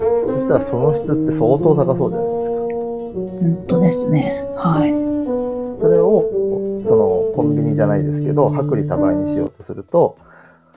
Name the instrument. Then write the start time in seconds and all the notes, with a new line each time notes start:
tuba
0.00 A#3
0.27 C4
0.54 C#4
0.79 A#3
1.04 D#3
1.59 F3
2.11 A#3
3.14 F#3
3.69 B3
4.19 C#4
4.74 D4
5.26 B3
5.79 A3
6.31 G3
6.84 A3
7.35 D3
8.95 D4